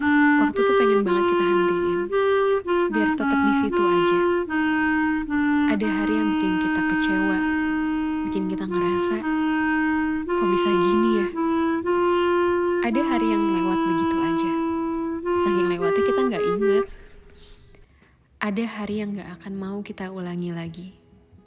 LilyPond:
\new Staff \with { instrumentName = "clarinet" } { \time 4/4 \tempo 4 = 114 d'4 g'4 f'2 | g'4 f'8 dis'8 cis'4 f'4~ | f'8 dis'4. d'4 dis'4~ | dis'1~ |
dis'8 f'4 dis'2 f'8~ | f'4. e'4 f'4.~ | f'8 e'2.~ e'8~ | e'4 f'4 g'4 gis'8 g'8 | }